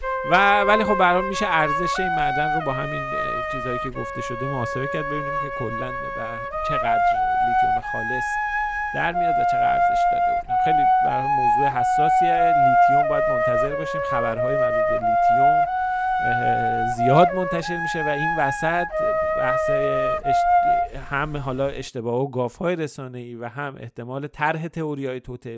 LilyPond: \new Staff \with { instrumentName = "flute" } { \time 4/4 \tempo 4 = 92 c''2 cis''4 fis''4 | dis''2 cis''2~ | cis''2 dis''8 f''8 fis''4 | gis''2 f''2 |
fis''4 gis''4 fis''4 f''4 | dis''4 cis''4 dis''4 f''4 | fis''2 f''8 cis''8 gis''4~ | gis''4 dis''2 f''4 | }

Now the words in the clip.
و ولی خب برام میشه ارزش این معدن رو با همین چیزهایی که گفته شده محاسبه کرد ببینیم که کلا بر چقدر لیتیوم خالص در میاد و چقدر ارزش داره اینا. خیلی برای موضوع حساسیه. لیتیوم باید منتظر باشیم. خبرهای مربوط به لیتیوم زیاد منتشر میشه و این وسط بحث هم حالا اشتباه و گاف های رسانه ای و هم احتمال طرح تئوری های توته